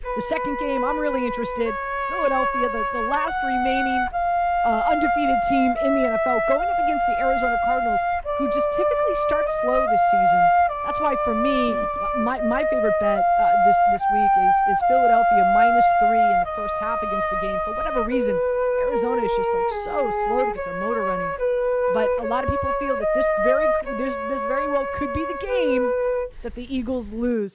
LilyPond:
\new Staff \with { instrumentName = "flute" } { \time 4/4 \tempo 4 = 73 b'2 cis''2 | fis''4 f''2 e''4 | f''2 d''4. dis''8 | f''4 d''2 dis''4 |
f''4 g''4 f''2 | dis''2 b'4 ais'4 | gis'4 cis''4 b'4 cis''4 | dis''4 cis''2 b'4 | }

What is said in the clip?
The second game, I'm really interested. Philadelphia, the, the last remaining uh, undefeated team in the NFL, going up against the Arizona Cardinals, who just typically start slow this season. That's why, for me, mm. my, my favorite bet uh, this this week is is Philadelphia minus three in the first half against the game. For whatever reason, Arizona is just like so slow to get their motor running. But a lot of people feel that this very this this very well could be the game that the Eagles lose.